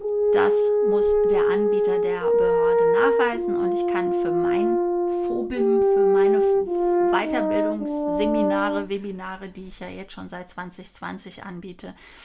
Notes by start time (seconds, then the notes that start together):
0.00 G#4
2.21 A#4
3.33 F4
5.55 G4
6.66 F4
7.21 D#4
7.79 D4